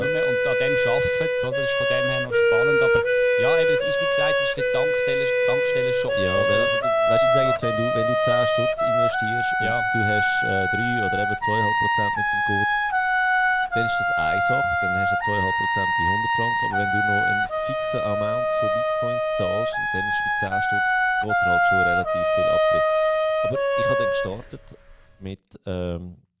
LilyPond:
\new Staff \with { instrumentName = "clarinet" } { \time 4/4 \tempo 4 = 79 b'2 cis''4 ais'4 | b'4 cis''4 b'2 | cis''4 e''4 dis''4. e''8 | fis''2. ais''4 |
gis''4 fis''4 f''2 | ais''2 fis''4 dis''4~ | dis''2 gis''4 fis''4 | f''4 dis''2 cis''4 | }